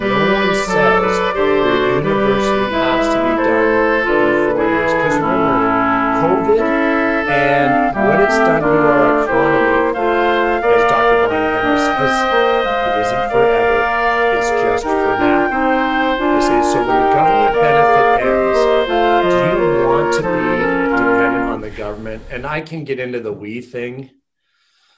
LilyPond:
<<
  \new Staff \with { instrumentName = "flute" } { \time 4/4 \tempo 4 = 89 d''1 | e''4 c''4 b'4~ b'16 a'8.~ | a'4.~ a'16 e''4 f''4 e''16~ | e''8. d''4 c''4 f''4~ f''16~ |
f''8. g''2 f''4~ f''16~ | f''2 g''2 | gis''4 g''4 f''4 dis''4 | f''8 dis''8 cis''4 c''8 ais'4. | }
  \new Staff \with { instrumentName = "oboe" } { \time 4/4 b'4 a'8 b'8 c''4 b'4~ | b'4 a'4.~ a'16 gis'4 e'16~ | e'4.~ e'16 a'2 g'16~ | g'8. f'4 g'4 c''4 d''16~ |
d''8. dis''2. d''16~ | d''2 ais'4 c''4~ | c''8 ais'4 c''8 d''4 c''4~ | c''4. ais'8 a'4 f'4 | }
  \new Staff \with { instrumentName = "clarinet" } { \time 4/4 g'4 a'4 g'8 fis'8 g'4 | e'2 f'8. e'8. d'16 cis'16~ | cis'4.~ cis'16 e'4 d'8 c'8 ais16~ | ais16 c'8 d'4 e'4 f'4 ais'16~ |
ais'4.~ ais'16 c''2 ais'16~ | ais'4. gis'8 g'8 f'8 dis'4 | f'4 g'8 ais'4 gis'8 g'4 | f'2 dis'8 cis'4. | }
  \new Staff \with { instrumentName = "bassoon" } { \time 4/4 g4 fis4 d4 g4 | gis4 a4 d4 e8. a,16~ | a,4.~ a,16 cis'4 d'4 g16~ | g16 a8 ais8 a8 ais4 a4 ais16~ |
ais8. dis'8 d'8 c'8 ais8 gis4 ais16~ | ais2 dis'8 d'8 c'4 | d'4 dis'4 ais4 c'8 ais8 | a8 f8 ais4 f4 ais,4 | }
>>